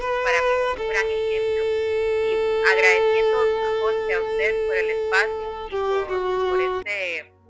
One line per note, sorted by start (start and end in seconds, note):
0.00 0.76 B4
0.77 5.70 A4
5.70 6.08 G4
6.08 6.83 F#4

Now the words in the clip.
para mí un, gran ejemplo. Y agradeciendo José, a ustedes por el espacio y por, por esta